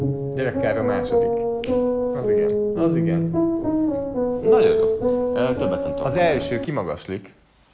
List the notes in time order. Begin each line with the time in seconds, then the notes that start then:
0.00 C#3
0.53 C#4
0.81 B3
1.10 A#3
1.67 B3
2.21 G#3
2.76 E3
3.33 E4
3.63 D#4
3.87 C#4
4.14 B3
4.43 A3
5.00 B3
5.56 C#4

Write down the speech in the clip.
Derek Carr a második. Az igen. Az igen. Nagyon jó. Többet nem tudok Az mondani. első kimagaslik.